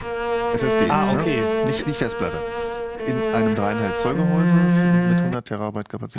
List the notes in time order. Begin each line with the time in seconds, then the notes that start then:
0.01 A#3
0.59 A3
0.90 G3
1.19 A3
1.80 A#3
2.98 A3
3.56 A#3
4.14 F3